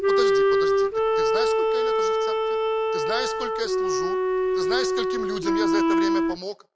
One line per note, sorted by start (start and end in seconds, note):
0.00 0.91 G4
0.91 3.63 A4
3.63 5.42 F#4
5.42 6.33 E4